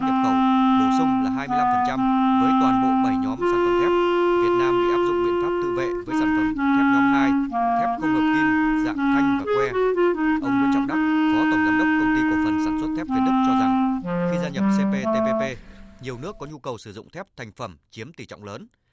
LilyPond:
\new Staff \with { instrumentName = "clarinet" } { \time 4/4 \tempo 4 = 124 c'2. b4 | c'2. f'4~ | f'1~ | f'8 dis'4 cis'2 ais8~ |
ais8 dis'2 cis'4 gis'8 | fis'8 f'8 dis'8 cis'4 dis'4.~ | dis'2. c'4~ | c'4 f4 g4 a4 | }